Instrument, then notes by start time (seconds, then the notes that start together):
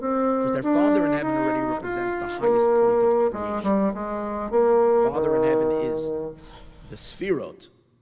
bassoon
0.00 C4
0.62 D4
1.21 D#4
1.82 F4
2.40 A#3
3.32 G#3
3.63 G3
3.94 G#3
4.50 A#3
5.13 D#3